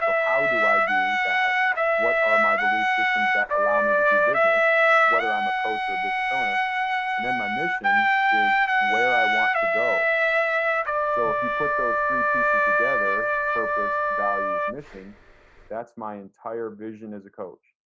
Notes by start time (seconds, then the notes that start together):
0.00 E5
0.87 F#5
1.76 E5
2.57 F#5
3.49 D5
4.34 E5
5.19 F#5
7.83 G5
8.67 F#5
9.54 E5
10.85 D5